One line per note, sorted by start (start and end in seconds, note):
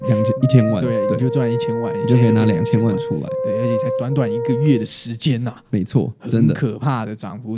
0.00 0.40 C5
0.40 0.81 D#5
0.83 1.20 C5
1.20 3.24 A#4
3.25 4.07 C5
4.08 4.89 A#4